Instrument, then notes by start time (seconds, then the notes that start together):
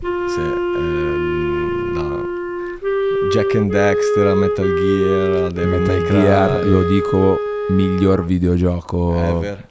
clarinet
0.02 F4
2.81 G4
3.67 G#4
4.58 G4
5.53 G#4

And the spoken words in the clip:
Se, ehm, da Jack and Dexter a Metal Gear a Devil Metal May Cry. Gear, lo dico, miglior videogioco Ever.